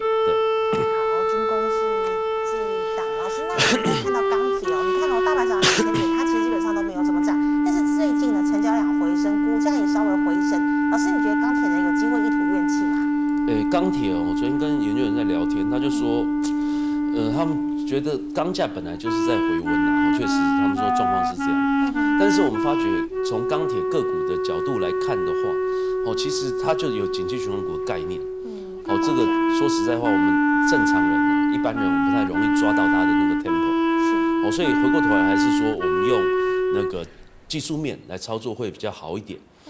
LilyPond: \new Staff \with { instrumentName = "clarinet" } { \time 4/4 \tempo 4 = 52 a'2.~ a'8 g'8 | fis'4 e'4 d'2~ | d'1~ | d'1~ |
d'8 e'8 d'8 cis'8 b8 cis'8 d'8 e'8 | fis'1~ | fis'4 e'4 d'4. cis'8 | d'4 e'4 d'4 fis'4 | }